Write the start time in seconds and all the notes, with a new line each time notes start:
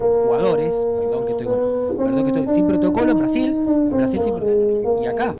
0.00 A#3
1.44 B3
1.97 C4
2.46 D4
2.96 D#4
3.66 D4
3.91 C4
4.16 A#3
4.40 G#3
4.84 A#3